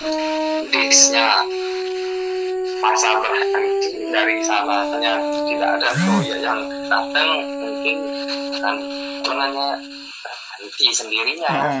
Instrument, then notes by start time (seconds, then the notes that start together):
horn
0.01 D#4
0.67 C#4
1.32 F#4
3.26 G4
3.93 E4
4.57 D4
5.88 C#4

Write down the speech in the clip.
disnya masa berhenti dari sananya tidak ada proyek yang datang mungkin akan apa namanya berhenti sendirinya hmm.